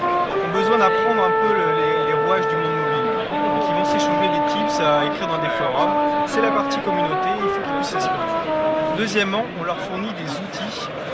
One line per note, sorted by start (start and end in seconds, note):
0.00 0.27 F4
0.32 0.53 G4
0.53 3.26 A4
3.30 5.18 D4
5.18 5.72 E4
5.77 6.29 D4
6.29 6.84 C#4
6.85 7.10 D4
7.10 7.37 F#4
7.39 7.64 G4
7.64 7.91 C#4
7.93 8.18 F#4
8.18 8.45 E4
8.45 9.00 D#4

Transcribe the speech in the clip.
ont besoin d'apprendre un peu les, rouages du monde mobile. Vont s'échanger des tips à écrire dans des forums. C'est la partie communauté, il faut qu'ils puissent s'exprimer. Deuxièmement, on leur fournit des outils